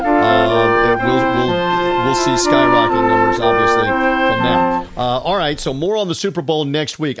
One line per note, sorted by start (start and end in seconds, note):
0.00 0.27 D4
0.00 0.99 F4
0.00 0.48 A4
0.00 0.48 F5
0.27 0.49 C4
0.48 0.97 A#3
0.48 0.96 D5
0.48 1.46 G5
0.98 1.46 C4
0.98 1.46 E4
0.98 2.42 C5
1.46 1.94 F3
1.46 3.85 F4
1.46 2.42 A5
1.95 2.15 F4
2.15 2.39 E4
2.43 2.88 D4
2.43 2.91 D5
2.43 2.89 A#5
2.88 3.35 C4
2.88 3.39 A4
2.88 3.37 A5
3.41 3.87 A#3
3.41 3.85 D5
3.41 4.37 G5
3.85 4.34 C4
3.85 4.33 E4
3.85 4.81 C5
4.34 4.85 F3
4.34 4.82 C4
4.34 4.86 A5